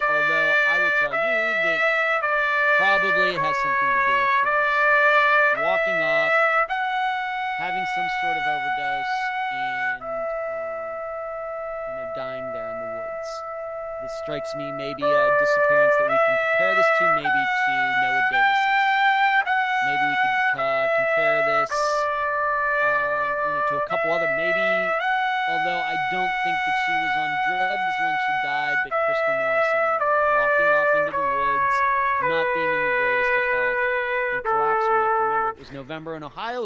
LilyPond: \new Staff \with { instrumentName = "trumpet" } { \time 4/4 \tempo 4 = 54 d''4 e''4 d''4 cis''4 | d''4 e''4 fis''2~ | fis''4 e''2.~ | e''4. d''4 e''4 fis''8~ |
fis''8 g''4 fis''4 e''4 d''8~ | d''4. e''4 fis''4.~ | fis''2 e''4 d''4 | cis''4 b'2 a'4 | }